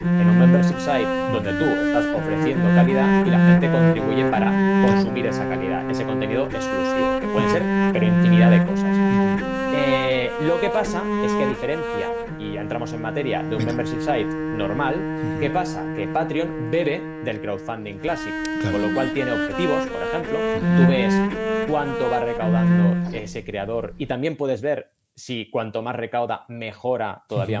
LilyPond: \new Staff \with { instrumentName = "cello" } { \time 4/4 \tempo 4 = 83 f4 c'4 d'4 dis8 f8 | g8 f8 e8 c8 g4 c4~ | c4 c'4 gis8 g8 f4 | g4 c'4 ais4 gis4 |
ais4 dis2.~ | dis1~ | dis4 dis'4. d'8 c'8 ais8 | a8 f8 g8 a8 ais4 f4 | }